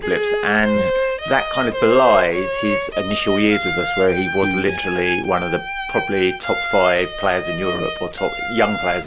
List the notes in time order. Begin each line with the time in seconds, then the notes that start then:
0.01 G#4
0.62 C5
1.18 D#5
1.72 C5
2.31 C#5
2.91 D#5
3.49 F5
4.07 G5
4.67 G#5
5.24 G5
6.42 F5
6.95 D#5
8.16 F5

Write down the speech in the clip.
blips. And yeah. that kind of belies his initial years with us, where he was mm, literally yes. one of the probably top five players in Europe or top young players